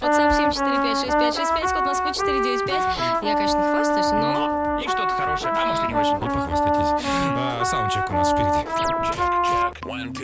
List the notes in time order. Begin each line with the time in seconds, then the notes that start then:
0.02 D4
0.55 C#4
1.07 D4
1.36 E4
1.61 F#4
2.18 G4
2.70 F#4
2.98 E4
3.23 D4
4.86 F#4
5.42 E4
5.92 D4
6.24 C#4
6.50 D4
7.02 C#4
7.59 F#4
8.11 D4
8.65 E4
9.17 F4